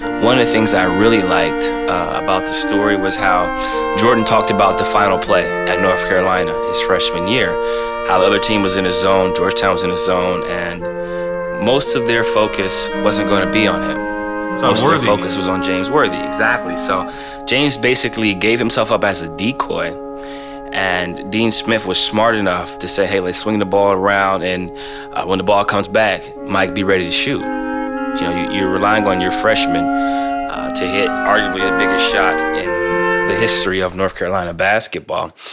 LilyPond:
<<
  \new Staff \with { instrumentName = "flute" } { \time 4/4 \tempo 4 = 57 f''2 g''2 | f''4 dis''4 d''2~ | d''2~ d''16 c''4 cis''8.~ | cis''16 dis''4 c''4 cis''4 dis''8.~ |
dis''16 f''2.~ f''8.~ | f''1~ | f''2 gis''4. fis''8 | f''4 dis''4 cis''4 c''4 | }
  \new Staff \with { instrumentName = "oboe" } { \time 4/4 ais'2. c''4~ | c''4 a'4 ais'2~ | ais'2~ ais'16 a'4 ais'8.~ | ais'4~ ais'16 gis'2~ gis'8.~ |
gis'1~ | gis'1~ | gis'1~ | gis'4. fis'8 f'8 g'8 a'4 | }
  \new Staff \with { instrumentName = "clarinet" } { \time 4/4 d'2 dis'2 | f'1~ | f'1~ | f'16 dis'2 cis'4. c'16~ |
c'16 cis'2.~ cis'8.~ | cis'1~ | cis'2 dis'8 cis'8 dis'4 | cis'4 c'4 cis'8 dis'8 f'4 | }
  \new Staff \with { instrumentName = "bassoon" } { \time 4/4 ais,4 ais4 dis'8 d'8 c'8 ais8 | a4 f4 ais2~ | ais2~ ais16 f4 ais8 gis16~ | gis16 g4 gis8 fis8 f8 cis8 gis8.~ |
gis16 cis2.~ cis8.~ | cis1~ | cis4 cis'4 c'2 | cis'4 gis4 ais4 f4 | }
>>